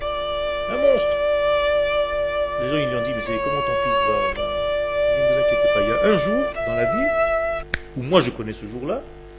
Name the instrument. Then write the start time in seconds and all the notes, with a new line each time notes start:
violin
0.00 D5
3.25 C#5
4.36 D5
6.55 E5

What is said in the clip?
Un monstre. Les gens ils lui ont dit, mais c'est comment ton fils va, Il dit, ne vous inquiétez pas, il y a un jour dans la vie où moi je connais ce jour-là,